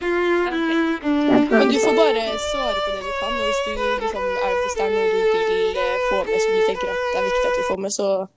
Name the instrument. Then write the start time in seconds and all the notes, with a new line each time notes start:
violin
0.01 F4
0.51 E4
1.02 D4
1.49 G4
1.73 A4
2.26 D5
3.00 C#5
3.75 B4
3.99 A4
4.15 B4
4.74 A4
5.73 B4
6.26 A4
6.74 B4